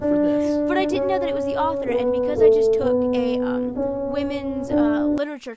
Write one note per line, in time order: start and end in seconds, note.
0.00 0.93 D4
0.93 1.87 C#4
1.88 2.35 B3
2.37 2.80 A3
2.80 3.74 B3
3.75 4.69 C#4
4.70 5.17 D4